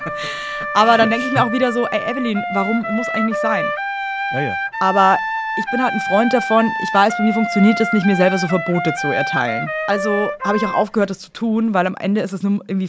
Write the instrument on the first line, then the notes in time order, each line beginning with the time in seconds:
trumpet
0.00 D5
2.34 F5
2.82 E5
3.30 D5
3.76 G5
4.72 A5
5.66 G5
6.57 A5
7.08 F5
8.03 G5
8.48 E5
8.74 F5
8.96 G5
9.46 F5
9.66 D#5
9.89 D5
10.40 C5